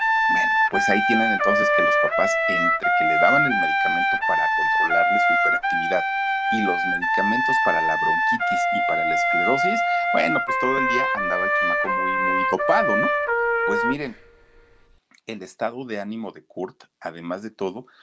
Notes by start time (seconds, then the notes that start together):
0.00 A5
0.73 G5
1.39 D5
2.10 E5
2.83 F5
3.49 G5
4.21 A5
4.89 F5
5.62 G5
7.01 A5
8.39 F5
10.47 C5
11.16 D5
11.86 C5
12.58 D5
13.27 A#4